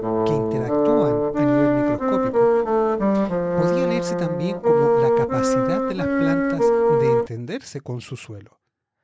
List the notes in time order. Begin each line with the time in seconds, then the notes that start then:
0.00 A2
0.66 D3
1.33 D4
1.98 C4
2.32 A#3
2.64 A3
2.99 G3
3.28 F3
4.62 A#3
5.27 C4
5.97 C#4
6.57 A#3